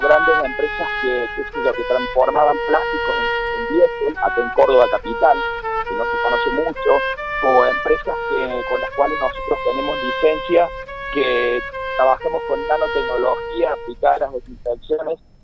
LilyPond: \new Staff \with { instrumentName = "oboe" } { \time 4/4 \tempo 4 = 138 fis'4 gis'2~ gis'8 ais'8 | b'4 ais'2.~ | ais'4. fis'4 b'4 ais'8~ | ais'4 a'8 ais'2 c''8~ |
c''8 d''2 ais'4 c''8~ | c''8 cis''4 c''2~ c''8~ | c''4 cis''2 c''4 | ais'1 | }